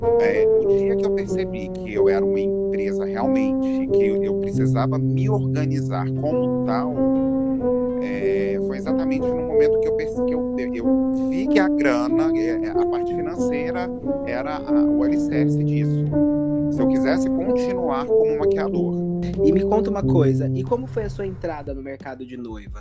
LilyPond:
\new Staff \with { instrumentName = "tuba" } { \time 4/4 \tempo 4 = 93 ais8 a8 g4 fis4 g4~ | g4 c'4 g4 c4~ | c4.~ c16 b4 c'4 b16~ | b8. g4 c'8 b8 a4 b16~ |
b8. c'4 d'4 e'4 f'16~ | f'8. b4 cis'4 d'4 d16~ | d4 d'4 c'4 b4 | a8 g8 f4 g4 c4 | }